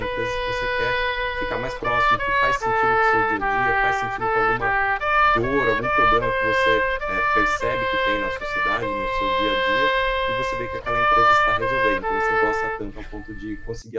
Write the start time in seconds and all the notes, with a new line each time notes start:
0.00 B4
1.83 D5
2.18 C#5
2.60 A4
3.39 G4
4.19 A4
4.60 G4
5.00 D5
5.42 C#5
5.82 D5
6.21 C5
6.99 D5
7.59 C5
8.40 D5
8.81 C5
10.85 D5
11.60 C5
12.02 A4